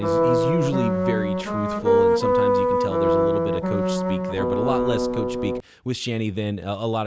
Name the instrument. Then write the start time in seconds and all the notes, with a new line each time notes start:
bassoon
0.00 E3
0.71 F#3
1.45 G#3
1.84 A#3
2.19 B3
2.88 E3
3.61 F#3
4.35 B2